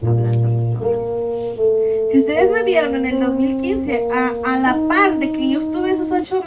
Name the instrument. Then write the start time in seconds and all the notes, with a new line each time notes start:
tuba
0.01 A#2
0.80 A#3
1.56 A3
2.34 A#3
3.10 C4
3.87 A#3
4.65 D#4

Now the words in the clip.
hablándome, hablándome. Si ustedes me vieron en el 2015, a, a la par de que yo estuve esos ocho